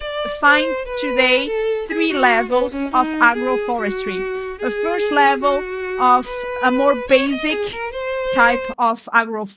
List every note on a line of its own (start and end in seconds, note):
0.00 0.41 D5
0.43 0.85 C5
0.85 1.45 B4
1.45 1.87 A4
1.89 2.09 G#4
2.09 2.49 F#4
2.49 2.70 B3
2.72 2.91 C#4
2.91 3.33 D#4
3.33 3.75 G#4
3.77 4.58 F#4
4.58 5.40 G#4
5.40 6.23 F#4
6.24 7.08 B4
7.08 7.28 C#5
7.29 7.49 D#5
7.49 7.70 G#4
7.71 7.91 A#4
7.91 8.74 C5